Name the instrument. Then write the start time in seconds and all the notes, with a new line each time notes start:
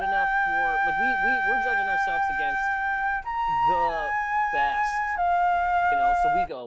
flute
0.00 G5
3.23 A#5
3.88 G#5
5.17 F5